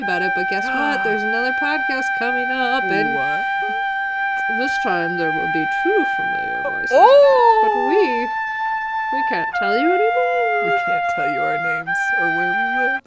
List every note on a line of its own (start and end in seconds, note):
0.00 7.21 G5
7.22 9.52 A5
9.52 11.83 F5
11.85 13.00 G5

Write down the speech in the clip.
about it, but guess what? There's another podcast coming up, and what? this time there will be two familiar voices. Oh! but we we can't tell you anymore We can't tell you our names or where we live.